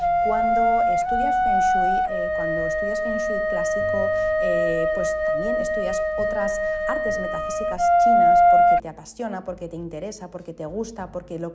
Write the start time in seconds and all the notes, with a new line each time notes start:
0.00 F5
1.03 F#5
2.06 D#5
7.76 F5